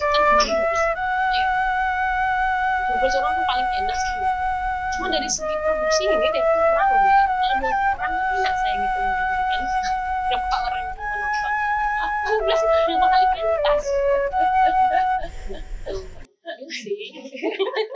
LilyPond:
\new Staff \with { instrumentName = "flute" } { \time 4/4 \tempo 4 = 126 d''4 e''4 fis''2~ | fis''1~ | fis''2.~ fis''16 dis''8.~ | dis''4~ dis''16 e''4 g''4 fis''8 g''16 |
a''16 g''8 fis''2.~ fis''16~ | fis''2. gis''4~ | gis''2 e''4 fis''4 | e''8 d''8 cis''4 fis''2 | }